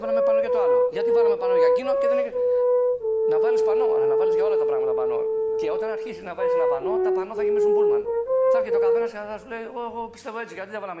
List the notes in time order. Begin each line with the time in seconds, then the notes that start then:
0.00 C#5
0.45 B4
0.92 A#4
1.38 B4
1.81 C#5
2.31 B4
3.00 A4
6.37 B4
6.80 F#4
7.34 G#4
8.04 A#4
8.26 C5
8.68 A#4